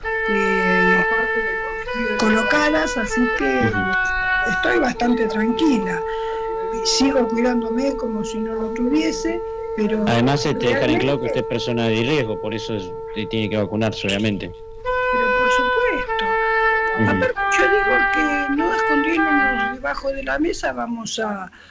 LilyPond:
\new Staff \with { instrumentName = "oboe" } { \time 4/4 \tempo 4 = 97 a'2. b'4~ | b'4 a'8 g'8 fis'2 | a'1~ | a'1~ |
a'1~ | a'1 | b'2 a'2 | g'2 a'4 g'4 | }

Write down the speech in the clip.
eh, colocadas, así que estoy bastante tranquila. Sigo cuidándome como si no lo tuviese, pero... Además, este, dejar en claro que usted es persona de riesgo, por eso es- tiene que vacunarse, obviamente. Pero por supuesto. Aparte, yo digo que no escondiéndonos debajo de la mesa vamos a,